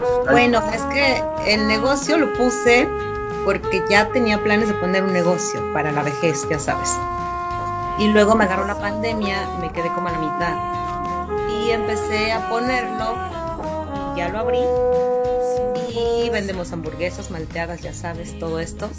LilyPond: \new Staff \with { instrumentName = "trombone" } { \time 4/4 \tempo 4 = 117 b8 cis'8 dis'8 cis'8 dis'4 cis'4 | gis'2. a'4 | gis'1~ | gis'4 f'2.~ |
f'4 dis'4 fis'4 f'4~ | f'2 gis'2 | fis'2 e'8 dis'8 cis'4 | b2. ais4 | }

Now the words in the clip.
Bueno, es que el negocio lo puse porque ya tenía planes de poner un negocio para la vejez, ya sabes. Y luego me agarró la pandemia, me quedé como a la mitad. Y empecé a ponerlo y ya lo abrí. Y vendemos hamburguesas, malteadas, ya sabes, todo esto.